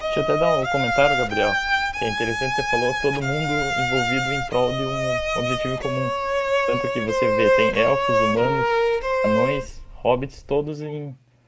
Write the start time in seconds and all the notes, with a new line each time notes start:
0.00 D#5
0.64 F5
1.30 G5
1.93 G#5
3.21 F5
4.51 D#5
5.81 C#5
7.08 C5
7.75 C#5
8.36 A#4
9.01 C5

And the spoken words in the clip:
Deixa eu até dar um comentário, Gabriel, que é interessante, você falou todo mundo envolvido em prol de um objetivo em comum. Tanto que você vê, tem elfos, humanos, anões, hobbits, todos em